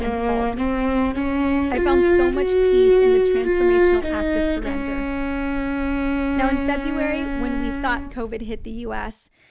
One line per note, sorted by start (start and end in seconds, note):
0.00 0.57 A#3
0.57 1.14 C4
1.14 1.72 C#4
1.76 2.33 F4
2.33 3.44 F#4
3.44 4.01 F4
4.02 4.60 D#4
4.63 8.09 C#4